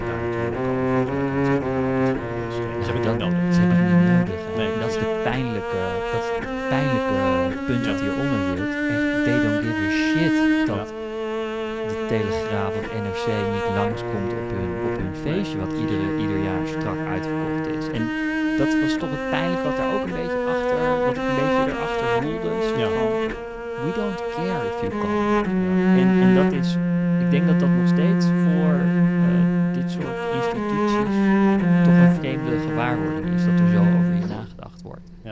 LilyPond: \new Staff \with { instrumentName = "cello" } { \time 4/4 \tempo 4 = 56 ais,8 c8 cis8 c8 ais,4 f4 | a4 ais4 c'4 cis'4 | d'4 dis'4 a2 | ais4 ais,4 dis2~ |
dis8. dis'4 c'4 b4 c'16~ | c'16 ais8 a4 ais4. gis8 fis16~ | fis8. f2.~ f16 | ais8 gis8 g8 f8 dis4 f4 | }